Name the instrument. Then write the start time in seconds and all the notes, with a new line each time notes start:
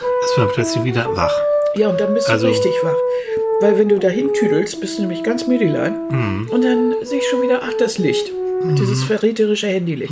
horn
0.01 B4
0.57 E4
0.87 F#4
1.04 A4
1.19 D5
1.79 C#5
2.37 B4
3.24 A4
3.82 G#4
3.98 F#4
4.10 G#4
4.72 E4
6.46 A4
7.04 B4
7.64 A4
7.95 G#4
8.25 F#4